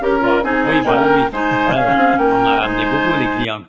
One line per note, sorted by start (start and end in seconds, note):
0.00 0.43 C#4
0.00 0.20 G4
0.00 0.43 A#4
0.00 0.44 A#4
0.20 0.42 F4
0.42 0.85 C4
0.42 0.85 D#4
0.42 0.85 G#4
0.42 0.86 G#5
0.85 1.28 A#3
0.85 1.29 C#4
0.85 1.29 A#4
0.85 1.30 G5
1.31 1.75 G#3
1.31 1.75 D#4
1.31 1.75 C5
1.31 1.75 G#5
1.75 1.96 C#4
1.75 2.62 C#4
1.75 2.18 G#4
1.75 2.18 F5
1.96 2.17 C4
2.17 2.61 A#3
2.17 2.61 A#4
2.17 2.60 G5
2.60 3.45 G#3
2.60 3.45 D#4
2.60 3.45 C5
2.60 3.45 G#5